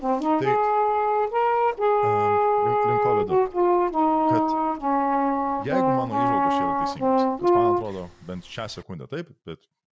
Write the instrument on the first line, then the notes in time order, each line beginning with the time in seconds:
saxophone
0.00 C4
0.20 D#4
0.42 G#4
1.30 A#4
1.77 G#4
3.25 F#4
3.51 F4
3.90 D#4
4.77 C#4
5.67 C4
6.07 C#4
6.97 C4
7.39 F4